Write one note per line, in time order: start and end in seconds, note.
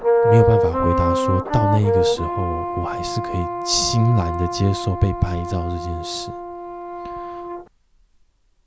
0.00 0.71 A#3
0.71 1.44 C4
1.49 1.81 D4
1.81 2.16 A#3
2.16 7.65 F4